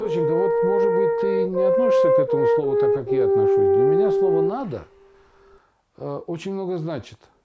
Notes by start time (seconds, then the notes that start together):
0.00 A#4
1.53 C5
2.28 A#4
2.63 G#4
3.06 G4